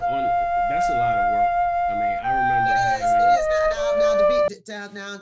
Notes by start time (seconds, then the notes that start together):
0.00 F5
2.22 G5
3.00 F5
3.36 D#5
3.75 D5